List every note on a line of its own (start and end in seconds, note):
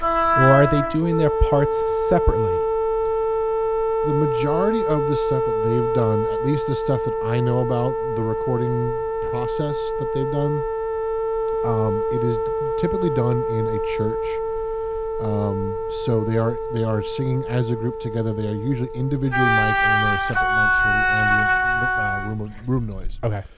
0.00 1.01 E4
1.01 19.31 A4
19.31 20.33 G4
20.33 22.37 F#4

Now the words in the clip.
or are they doing their parts separately? The majority of the stuff that they've done, at least the stuff that I know about the recording process that they've done, um, it is typically done in a church. Um, so they are they are singing as a group together. They are usually individually mic'd, and then there are separate mics for the ambient uh, room room noise. Okay.